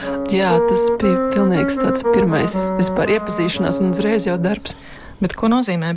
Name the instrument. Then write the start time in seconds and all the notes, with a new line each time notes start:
bassoon
0.00 C#3
0.47 A#3
1.01 C4
1.54 C#4
1.74 C4
2.03 A#3
2.26 G#3
2.52 F#3
3.03 G#3
3.52 C#3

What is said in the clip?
Jā, tas bija pilnīgs tāds pirmais vispār iepazīšanās un uzreiz jau darbs. Bet ko nozīmē